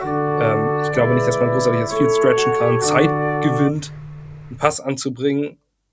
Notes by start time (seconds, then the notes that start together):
0.00 D3 F#4 A4 D5
0.95 G#3 E4 B4
1.89 A3 A4 C#5
2.35 F#4
2.58 G4
2.80 D3 F#4 D5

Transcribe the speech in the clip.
Ähm, ich glaube nicht, dass man großartig das Field stretchen kann, Zeit gewinnt, einen Pass anzubringen,